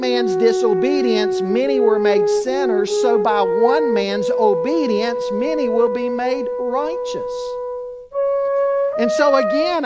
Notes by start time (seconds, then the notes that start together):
0.00 F#4
1.63 G#4
2.45 F#4
2.86 G#4
3.27 A#4
4.07 B4
8.11 C#5
8.92 D#5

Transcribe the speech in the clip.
man's disobedience many were made sinners so by one man's obedience many will be made righteous. And so again,